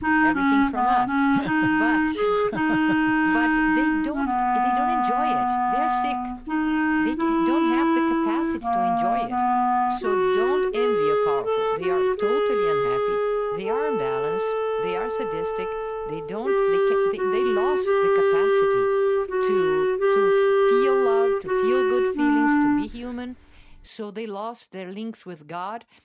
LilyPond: \new Staff \with { instrumentName = "clarinet" } { \time 4/4 \tempo 4 = 84 dis'8 cis'8 b8 cis'8 dis'4 gis'8 dis'8~ | dis'4.~ dis'16 cis'16 b2~ | b4 dis'4 e'2 | ais4 b4 fis'4 gis'4 |
a'8 fis'8 gis'2 a'4~ | a'2. g'4 | fis'4 g'2 fis'4 | g'2 fis'4 d'4 | }